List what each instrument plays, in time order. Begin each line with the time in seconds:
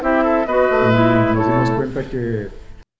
0.00 bassoon C4, clarinet E4, oboe G4, flute E5
0.23 oboe A4
0.46 bassoon B3, clarinet F#4, oboe B4, flute D#5
0.70 bassoon A3
0.90 bassoon G#3, clarinet E4, flute E5
1.34 bassoon A3, oboe A4, flute C#5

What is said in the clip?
Y nos dimos cuenta que